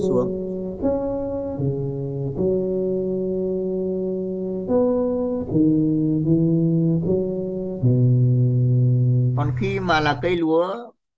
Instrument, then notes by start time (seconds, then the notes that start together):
tuba
0.00 F#3
0.81 C#4
1.58 C#3
2.37 F#3
4.68 B3
5.50 D#3
6.24 E3
7.05 F#3
7.82 B2